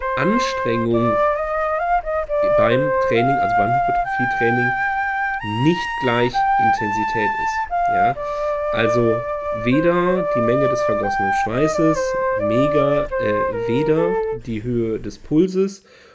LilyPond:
\new Staff \with { instrumentName = "flute" } { \time 4/4 \tempo 4 = 133 c''2 d''4 dis''4 | f''8 dis''8 d''4 c''4 f''4~ | f''4 g''2. | ais''2 g''4 a''4~ |
a''4 f''4 d''2~ | d''4. c''4 d''4.~ | d''8 g''4 dis''8 d''8 c''4 d''8~ | d''4 c''4 ais'4 a'4 | }